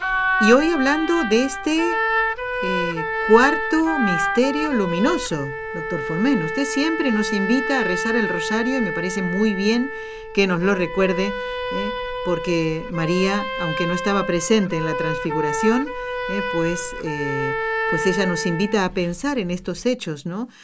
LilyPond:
\new Staff \with { instrumentName = "oboe" } { \time 4/4 \tempo 4 = 102 fis'4 g'2 a'4 | b'4 a'4. g'4 a'8 | b'4 a'2.~ | a'1~ |
a'2 b'2~ | b'2 c''2~ | c''4 b'4 a'4 b'4~ | b'4 a'2. | }